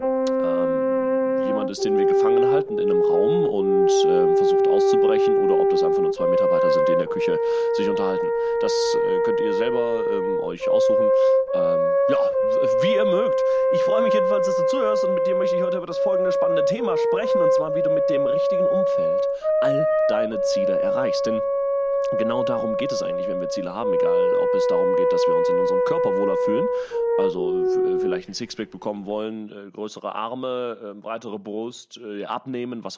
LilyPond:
\new Staff \with { instrumentName = "horn" } { \time 4/4 \tempo 4 = 68 c'2 g'4 gis'4 | g'2. c''4 | ais'1 | c''4 cis''4 c''2~ |
c''2 cis''4 ais'8 c''8 | cis''2 dis''4 cis''4~ | cis''2. b'4~ | b'2~ b'8 ais'8 fis'4 | }